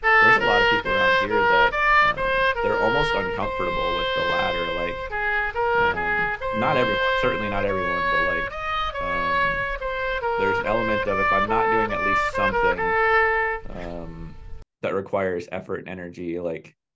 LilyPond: \new Staff \with { instrumentName = "oboe" } { \time 4/4 \tempo 4 = 141 a'4 ais'4 c''4 ais'4 | d''4 c''4 ais'2 | c''1 | gis'4 ais'4 gis'4 c''4~ |
c''2 cis''2 | dis''4 cis''2 c''4 | ais'4 c''4 d''4 a'4 | d''4 c''8 ais'8 a'2 | }